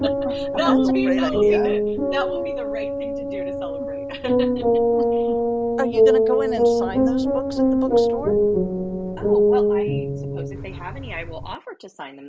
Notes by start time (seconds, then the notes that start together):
0.00 C#4
0.65 C4
1.33 G#3
1.97 C#4
4.27 B3
4.62 A#3
5.93 A3
6.56 A#3
6.94 C4
7.24 C#4
7.56 C4
7.90 A#3
8.24 G#3
8.53 F#3
9.22 G#3
9.87 C#3